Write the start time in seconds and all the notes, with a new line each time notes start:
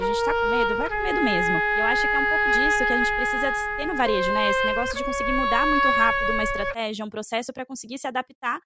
0.00 A#4
0.89 G#4
4.04 C5
4.94 C#5